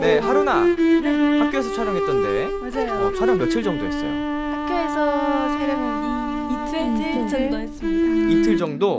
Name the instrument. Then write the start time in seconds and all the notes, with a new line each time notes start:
viola
0.01 A4
0.22 G4
0.52 F4
0.77 E4
1.02 D4
1.52 G4
2.74 A4
2.88 G4
3.13 F#4
3.40 E4
3.61 D4
7.82 E4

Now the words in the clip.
네, 하루나. 네 학교에서 촬영했던데, 맞아요. 어, 촬영 며칠 정도 했어요? 학교에서 촬영은 이 이틀? 이틀 이틀? 정도 했습니다. 이틀 정도?